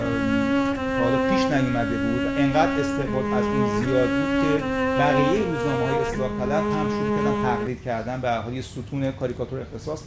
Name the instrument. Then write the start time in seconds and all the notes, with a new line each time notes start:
cello
0.00 C#4
0.75 C4
1.53 C#4
3.06 G#3
3.83 C#4
4.59 C4
5.36 A#3
6.14 G#3